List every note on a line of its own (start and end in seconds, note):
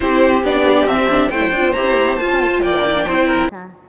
0.00 0.43 C4
0.00 0.43 E4
0.00 1.30 G4
0.00 0.43 C5
0.43 0.84 B3
0.43 0.88 D4
0.43 0.87 D5
0.84 1.28 C4
0.84 1.09 C4
0.84 1.30 E5
1.09 1.31 D4
1.30 1.50 A3
1.30 1.55 E4
1.30 2.61 C5
1.30 1.72 G5
1.50 1.72 D4
1.50 1.75 F4
1.72 2.19 E4
1.72 2.19 G4
1.72 2.16 A#5
2.16 2.84 F4
2.16 2.61 F4
2.16 2.60 A5
2.61 3.05 A#3
2.61 3.06 D5
2.61 3.49 G5
2.86 2.94 E4
2.94 3.05 D4
3.06 3.49 C4
3.06 3.49 E4
3.06 3.27 C5
3.27 3.49 A#4